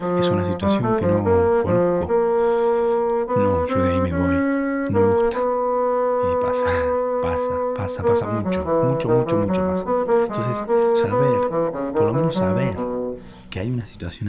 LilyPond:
\new Staff \with { instrumentName = "bassoon" } { \time 4/4 \tempo 4 = 146 f4. g8 a8 f8 ais4 | f4 ais2. | b4 c'4 cis'2 | ais4 b2.~ |
b2.~ b8 ais8 | gis8 fis8 e4 dis8 e8 fis4 | b8 ais8 gis4 ais4 b4 | e8 cis8 dis8 e8 fis4 b,4 | }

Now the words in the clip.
es una situación que no conozco. No, yo de ahí me voy, no me gusta. Y pasa, pasa, pasa, pasa mucho, mucho, mucho, mucho pasa. Entonces, saber por lo menos saber que hay una situación